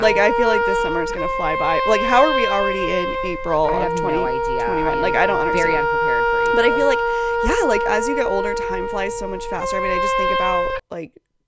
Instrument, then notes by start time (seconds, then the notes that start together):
oboe
0.00 A#4
1.17 C5
3.63 A#4
9.59 C5